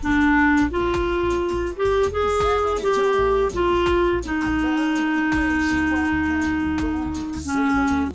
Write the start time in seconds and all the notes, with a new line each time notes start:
0.02 D4
0.70 F4
1.76 G4
2.11 G#4
2.81 G4
3.53 F4
4.24 D#4
7.44 C#4